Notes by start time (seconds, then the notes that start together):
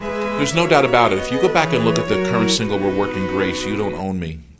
0.00 G#3 G#4 B4 E5
0.48 A#3 F#4 C#5
1.03 B3 D#5
1.28 G#4 B4
1.44 A4
1.55 E3 G#4 C#5
2.06 F#3 F#4 A#4
2.34 E4
2.56 B2 D#4 F#4 B4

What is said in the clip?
15 years There's no doubt about it. If you go back and look at the current single we're working, Grace, You Don't Own Me,